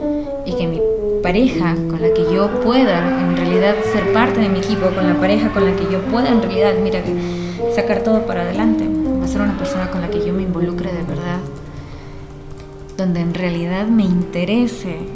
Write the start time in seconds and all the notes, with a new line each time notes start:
0.00 D4
0.23 C#4
0.49 B3
0.75 A3
0.97 G#3
1.25 F#3
1.51 E3
1.99 A3
2.51 B3
3.01 C4
3.50 A3
4.02 G3
4.99 D4
5.56 G3
6.04 C4
6.28 A#3
6.53 A3
7.05 F3
7.58 A#3
8.53 D#4
9.04 C4
9.58 C#4
10.06 G#3
10.32 F#3
10.57 F3
11.06 C#3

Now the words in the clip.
y que mi pareja con la que yo pueda en realidad ser parte de mi equipo, con la pareja con la que yo pueda en realidad, mira, sacar todo para adelante, va a ser una persona con la que yo me involucre de verdad, donde en realidad me interese